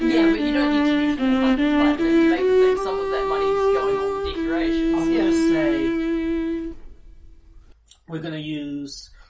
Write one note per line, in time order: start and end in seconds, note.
0.00 0.37 E4
0.37 1.16 D4
1.18 1.57 C4
1.57 1.96 D4
1.98 2.37 E4
2.37 2.76 F#4
2.76 4.33 G4
4.35 6.72 E4